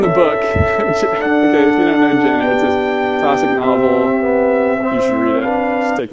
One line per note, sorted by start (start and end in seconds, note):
0.00 1.21 C#4
0.00 1.19 E4
0.00 2.40 A4
0.00 1.21 E5
1.19 3.58 D4
1.19 2.41 D4
1.19 2.41 F#5
2.41 3.61 B3
2.41 4.81 G4
2.41 3.60 G5
3.62 6.00 C4
3.62 4.19 C4
3.62 5.41 E5
4.19 4.79 B3
4.81 5.41 C4
4.81 5.41 C5
5.41 6.00 D4
5.41 6.00 B4
5.41 6.00 F5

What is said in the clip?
the book. okay, if you don't know Jane Eyre, it's this classic novel. You should read it. Just take